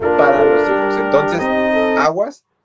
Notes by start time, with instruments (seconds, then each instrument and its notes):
0.00 tuba A#3, trombone D4, horn F4, trumpet A#4
0.36 tuba A3
0.66 tuba G3, horn G4
1.37 tuba C4, trombone D#4, trumpet D#5
1.72 horn A4